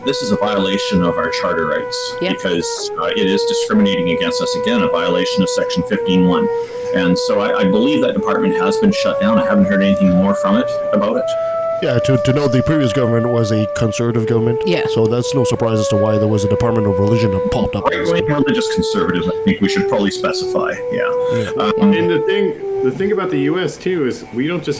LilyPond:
\new Staff \with { instrumentName = "horn" } { \time 4/4 \tempo 4 = 81 b'2.~ b'8 ais'16 gis'16 | ais'4 b'2. | ais'4 b'2 a'4 | cis''4 d''2 e''4 |
d''2. a'4~ | a'8 b'8 cis''4 b'2 | a'2~ a'8 g'8 fis'4 | b'4 a'4. g'8 fis'4 | }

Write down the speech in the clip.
this is a violation of our charter rights Yep. because uh, it is discriminating against us again, a violation of Section 15.1. And so I, I believe that department has been shut down. I haven't heard anything more from it about it. Yeah, to, to know the previous government was a conservative government. Yeah. So that's no surprise as to why there was a Department of Religion that popped up. Right wing religious conservative, I think we should probably specify. Yeah. Um, and the thing, the thing about the U.S. too is we don't just